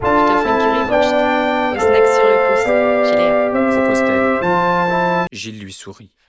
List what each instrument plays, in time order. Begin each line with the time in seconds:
0.00 tuba D4, trombone F4, horn A4, trumpet A5
0.43 tuba C4, trombone E4
0.87 tuba B3, trombone D4, horn D5, trumpet G5
1.75 trombone A4, horn C5, trumpet F5
1.81 tuba A3
2.64 tuba B3, trombone G4, horn D5
3.52 tuba C4, horn C5, trumpet E5
4.41 tuba F3, trombone F4, trumpet A5
4.89 trombone E4